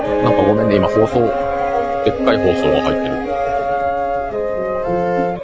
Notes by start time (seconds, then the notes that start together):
0.00 G#3 D#4 C5 G#5
0.55 G#4 D#5
1.09 C#4 C#5 F5
2.15 C4 D#5 G#5
3.23 C#4 C#5 F5
4.30 G#3 C5 D#5
4.55 F#3
4.82 F3 A4 F5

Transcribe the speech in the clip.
なんかごめんね、今放送、でっかい放送が入ってる。